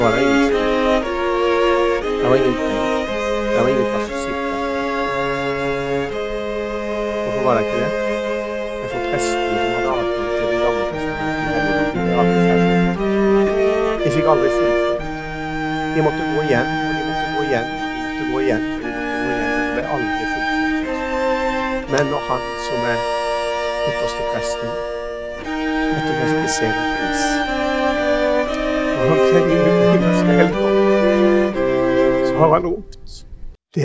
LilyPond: <<
  \new Staff \with { instrumentName = "violin" } { \time 4/4 \tempo 4 = 59 f''8 dis''8 cis''4 dis''2 | f''2 dis''2~ | dis''8. f''4 d''4 g''4 f''16~ | f''8. dis''4 d''4 g''4~ g''16~ |
g''2~ g''8 gis''4 g''8~ | g''8 a''4 ais''2~ ais''8~ | ais''4 g''2. | dis''4 d''8 dis''16 f''16 d''4 c''4 | }
  \new Staff \with { instrumentName = "violin" } { \time 4/4 gis'4 ais'4 gis'8 ais'8 c''4 | cis''2 c''2~ | c''4.~ c''16 ais'2 a'16~ | a'8. ais'2.~ ais'16~ |
ais'1~ | ais'8 c''4 d''2~ d''8~ | d''4 ais'2 d''4~ | d''8 c''4 b'16 a'16 b'4 g'4 | }
  \new Staff \with { instrumentName = "viola" } { \time 4/4 cis'8 dis'8 f'4 dis'4 gis'4~ | gis'1~ | gis'8. f'2 dis'8 d'8 c'16~ | c'8. g'4 f'4 dis'4~ dis'16~ |
dis'2~ dis'8 ais4 dis'8~ | dis'4. f'2~ f'8~ | f'4 dis'2 d'4 | dis'8 g'8 gis'8 d'8 g'8 f'8 e'4 | }
  \new Staff \with { instrumentName = "cello" } { \time 4/4 cis'8 c'8 ais4 c'4 gis4 | cis'4 cis4 gis2~ | gis8. a4 ais4 dis4 f16~ | f8. g8 a8 ais4 dis4~ dis16~ |
dis4. dis'4 d'4 dis'8~ | dis'8 c'4 ais2~ ais8~ | ais4 dis'8 dis8 dis'8 d'8 c'8 b8 | c'4 f4 g4 c4 | }
>>